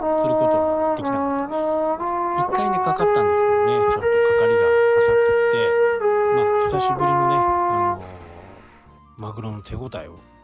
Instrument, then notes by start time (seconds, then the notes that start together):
trombone
0.00 D#4
1.00 C#4
1.49 D#4
1.99 F4
2.50 F#4
2.98 G#4
4.01 A#4
6.00 G#4
6.71 F#4
6.99 F4